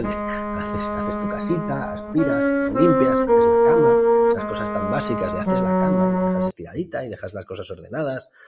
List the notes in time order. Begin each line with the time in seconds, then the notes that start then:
0.02 G#3
2.15 C#4
2.73 C4
3.27 A#3
4.36 G#3
5.45 F#3